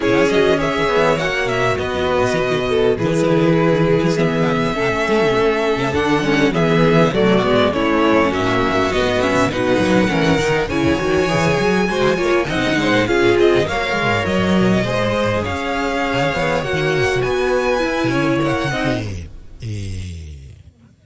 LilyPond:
<<
  \new Staff \with { instrumentName = "violin" } { \time 4/4 \tempo 4 = 101 cis''8 dis''8 e''4 fis''8 e''8 dis''4~ | dis''4 b'2 e''4~ | e''2 fis''4 e''4 | d''4 cis''4 e''4 dis''8 e''8 |
fis''2 gis''2~ | gis''4 fis''4 f''8 dis''8 f''4 | dis''2 f''2 | fis''4 gis''2 fis''4 | }
  \new Staff \with { instrumentName = "violin" } { \time 4/4 gis'4 cis''2 b'4~ | b'8 a'8 gis'2. | a'2. gis'4 | fis'4 e'4 fis'2 |
b'4 ais'4 cis''2 | c''8 cis''8 dis''8 c''8 gis'4 cis''4~ | cis''4 c''4 cis''2~ | cis''4 b'4. cis''4 dis''8 | }
  \new Staff \with { instrumentName = "viola" } { \time 4/4 e'8 fis'8 gis'4 fis'2~ | fis'4 e'2 b4 | cis'2 d'8 cis'8 b4 | a8 b8 cis'2 b8 cis'8 |
dis'4 cis'8 dis'8 e'8 fis'8 gis'4 | fis'8 f'8 dis'4 f'4 ais'4~ | ais'4 gis'2. | fis'2 e'4. dis'8 | }
  \new Staff \with { instrumentName = "cello" } { \time 4/4 cis'4. b8 ais4 b4 | b,4 e2. | a2 d4 e4 | fis8 gis8 a4 ais4 b4 |
b,8 fis8 e8 dis8 cis8 dis8 e8 fis8 | gis8 ais8 c'8 gis8 cis'8 c'8 ais8 gis8 | fis4 gis4 cis'4. b8 | ais4 b4 e'8 cis'8 ais8 c'8 | }
>>